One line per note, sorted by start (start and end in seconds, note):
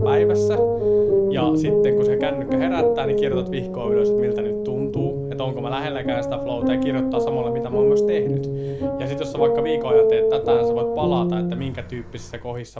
0.00 0.55 G#3
0.55 0.79 A#3
0.79 1.07 G#3
1.08 1.35 G3
1.37 1.64 D#3
1.65 2.19 G#3
2.19 2.46 C#4
2.48 2.76 C4
2.78 3.03 A#3
3.03 3.30 G#3
3.31 3.83 F#3
3.83 4.93 G#3
4.95 6.04 C#3
6.04 6.59 C#4
6.61 7.13 C4
7.13 7.68 A#3
7.71 8.25 G#3
8.25 8.80 C#3
8.80 9.35 C#4
9.37 9.88 A#3
9.88 10.43 A3
10.45 11.00 A#3
11.01 11.56 F3